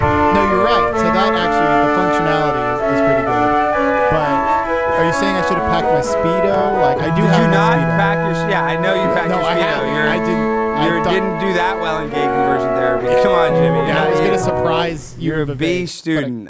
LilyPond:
<<
  \new Staff \with { instrumentName = "flute" } { \time 4/4 \tempo 4 = 129 d''2 e''4 f''4 | fis''2 e''4 fis''4 | gis''4 a''4 gis''2 | fis''4 e''4 fis''4 gis''4~ |
gis''2. e''4~ | e''4 cis''2.~ | cis''2 fis''4 e''4 | dis''4 cis''2 b'4 | }
  \new Staff \with { instrumentName = "flute" } { \time 4/4 a'4 d''4 cis''4 d''4~ | d''2 e''4 d''4~ | d''4 cis''4 b'4 cis''4~ | cis''8 b'4. a'8 b'4.~ |
b'1~ | b'4 a'2.~ | a'2 fis'2~ | fis'4 gis'4 fis'2 | }
  \new Staff \with { instrumentName = "trombone" } { \time 4/4 f'2 a'2~ | a'1 | b'4 e'2.~ | e'8 dis'8 e'4. dis'8 e'4~ |
e'1~ | e'1~ | e'2 cis'2 | b4. ais16 gis16 ais4 dis'4 | }
  \new Staff \with { instrumentName = "double bass" } { \time 4/4 d'4 ais4 a4 d'4~ | d'2 cis'4 d'4 | cis'8 b8 cis'8 dis'8 e'8 dis'8 cis'8 b8 | a8 b8 gis4 fis8 b8 e4~ |
e2. gis4~ | gis4 a2.~ | a2 ais2 | b4 e4 fis4 b,4 | }
>>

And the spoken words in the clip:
No, you're right. So that actually the functionality is, is pretty good. But are you saying I should have packed my speedo? Like I do Did have you my not speedo. pack your? Yeah, I know you packed no, your speedo. You're, I didn't. You thought- didn't do that well in gay conversion therapy. Come on, Jimmy. You're Yeah, not, I was gonna surprise you. You're a B but I- student.